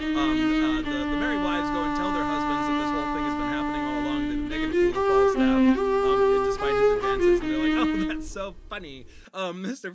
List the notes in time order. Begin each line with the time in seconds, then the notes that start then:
0.00 D#4
0.84 D4
4.51 D#4
4.71 F4
4.94 G4
5.34 C4
5.75 G4
6.58 G#4
7.02 G4
7.19 F4
7.42 D#4